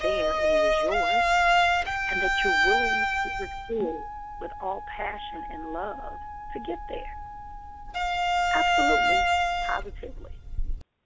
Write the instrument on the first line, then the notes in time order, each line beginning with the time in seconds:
violin
0.00 D#5
0.91 F5
1.85 G5
3.73 G#5
7.94 F5